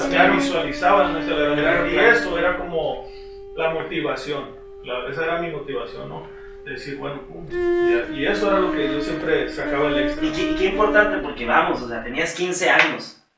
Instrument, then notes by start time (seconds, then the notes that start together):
viola
0.00 C#4
0.56 D4
2.68 G4
7.51 F4
8.02 D#4
9.64 D4
10.16 D#4
10.72 D4